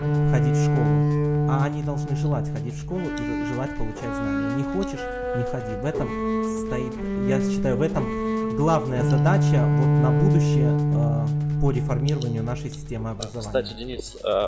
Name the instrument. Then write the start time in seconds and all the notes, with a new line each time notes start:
double bass
0.00 D3
2.96 D4
3.99 C#4
4.95 B3
5.99 A3
6.97 G3
7.98 A3
8.98 D3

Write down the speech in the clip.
ходить в школу, а они должны желать ходить в школу и желать получать знания. Не хочешь, не ходи. В этом стоит, я считаю, в этом главная задача вот на будущее э, по реформированию нашей системы образования. Кстати, Денис, э,